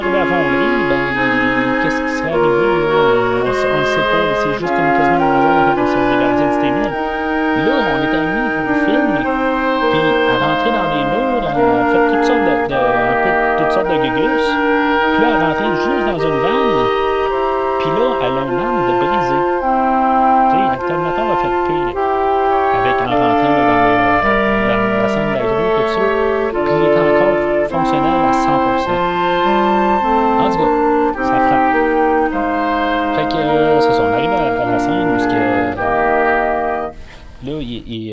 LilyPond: <<
  \new Staff \with { instrumentName = "flute" } { \time 4/4 \tempo 4 = 52 cis''4 gis''4 cis''4 dis''4 | f''8 g''8 gis''4 g''2~ | g''4 f''2 dis''4 | g''2 ais''2 |
a''4 g''4 a''4 g''4 | f''4 e''2 d''4 | g''4 a''2 g''4 | f''2. dis''4 | }
  \new Staff \with { instrumentName = "oboe" } { \time 4/4 gis'2 ais'4 c''4 | gis'8 ais'8 b'8 ais'2~ ais'8 | c''2 ais'8 gis'8 g'4 | ais'2 dis''4 c''4~ |
c''2.~ c''8 cis''8 | d''2 cis''4 a'4 | c''2. g'4 | c''4 ais'4. gis'8 g'4 | }
  \new Staff \with { instrumentName = "clarinet" } { \time 4/4 f'4 dis'4 f'8 fis'4 gis'8 | f'2 dis'2~ | dis'2 d'4 ais4 | dis'8 d'8 dis'8 f'8 g'2 |
f'4 c'4 f'4 g'4 | a'4 ais'4 a'8 g'8 f'4 | e'4 f'4 c'8 d'8 dis'4~ | dis'2 d'4 ais4 | }
  \new Staff \with { instrumentName = "bassoon" } { \time 4/4 cis'4 c'4 ais4 gis4 | cis'4 d'4 dis'4. d'8 | c'8 ais8 gis4 ais4 dis4~ | dis4 dis'4 dis4 e'4 |
f'4 e'4 f'4 e'4 | d'4 g4 a4 d4 | c'4 f8 g8 a8 ais8 c'8 ais8 | gis4 ais4 ais,4 dis4 | }
>>